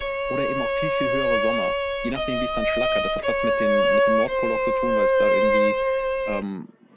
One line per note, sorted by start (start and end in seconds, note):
0.00 2.13 C#5
2.14 3.21 D#5
3.22 4.28 C#5
4.28 6.42 C5